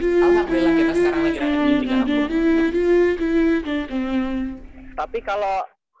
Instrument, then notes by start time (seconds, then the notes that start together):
viola
0.00 F4
0.48 E4
0.93 F4
1.13 E4
1.39 D4
1.85 C4
2.06 D4
2.29 E4
2.72 F4
3.18 E4
3.64 D4
3.89 C4